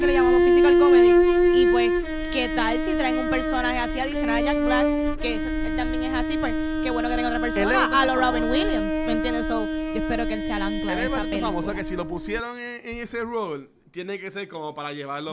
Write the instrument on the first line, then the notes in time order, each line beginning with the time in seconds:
viola
0.00 F4
2.03 D#4
4.12 D4
5.20 D#4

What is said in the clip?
que le llamamos? Physical comedy. Y pues, ¿qué tal si traen un personaje así adicional a Jack Black? Que él también es así, pues qué bueno que tenga otra persona. A lo Robin. Williams, ¿me entiendes? So, yo espero que él sea el ancla Él de es esta bastante película. famoso que si lo pusieron en, en ese rol, tiene que ser como para llevarlo